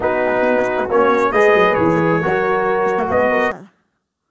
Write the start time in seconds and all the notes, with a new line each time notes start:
0.00 B3 D#4 F#4 B4
0.88 A#3 C#4 C#5
1.31 G#3 G#4 B4 D#5
1.54 F#3
1.74 E3 C#5
2.21 F#3 F#4 A#4
3.10 B3 B4 D#5
3.30 A#4